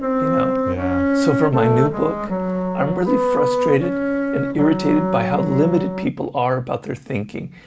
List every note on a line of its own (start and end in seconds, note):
0.00 0.76 C4
0.76 1.52 C#4
1.52 1.90 A3
1.92 2.29 G#3
2.29 3.04 F#3
3.04 3.78 B3
3.78 4.54 C#4
4.57 6.07 F#3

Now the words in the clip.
you know? Yeah. So for my new book, I'm really frustrated and irritated by how limited people are about their thinking.